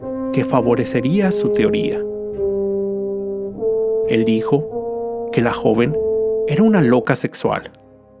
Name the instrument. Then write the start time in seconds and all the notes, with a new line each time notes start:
tuba
0.01 C4
1.18 G#3
2.35 G3
3.57 A3
4.70 A#3
5.89 A3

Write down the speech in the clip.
que favorecería su teoría. Él dijo que la joven era una loca sexual,